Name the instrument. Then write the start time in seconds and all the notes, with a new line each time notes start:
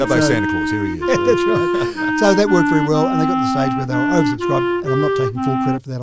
clarinet
0.01 D#4
0.99 F4
1.94 D#4
2.43 D4
2.90 C4
3.88 D4
4.37 F4
4.83 G4
5.32 C4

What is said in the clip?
Dubbo So- Santa Claus, here he is. That's right. So that worked very well, and they got to the stage where they were oversubscribed. And I'm not taking full credit for that.